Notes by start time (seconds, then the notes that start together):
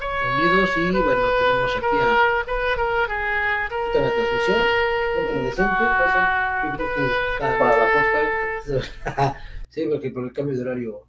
0.00 C#5
0.93 B4
1.81 A#4
2.47 B4
2.77 A#4
3.08 G#4
3.70 A#4
5.56 F#4
6.78 B4
7.41 A4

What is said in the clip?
unidos y bueno, tenemos aquí a la transmisión. número decente. Yo creo que está. Para la costa este. sí, porque por el cambio de horario.